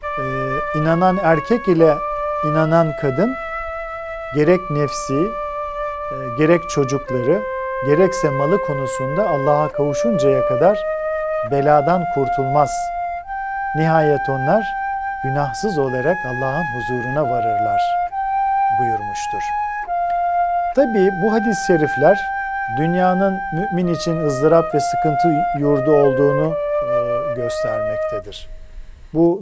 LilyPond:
\new Staff \with { instrumentName = "flute" } { \time 4/4 \tempo 4 = 68 d''4 cis''4 d''4 e''4~ | e''4 d''2. | c''2. d''4 | dis''4 f''2 g''4~ |
g''2 gis''4. f''8~ | f''8 g''4 gis''4 f''4 g''8~ | g''2. dis''4 | f''4 dis''8 c''8 d''4 dis''4 | }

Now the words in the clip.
inanan erkek ile inanan kadın gerek nefsi, gerek çocukları, gerekse malı konusunda Allah'a kavuşuncaya kadar beladan kurtulmaz. Nihayet onlar günahsız olarak Allah'ın huzuruna varırlar buyurmuştur. Tabi bu hadis-i şerifler dünyanın mümin için ızdırap ve sıkıntı yurdu olduğunu e, göstermektedir. Bu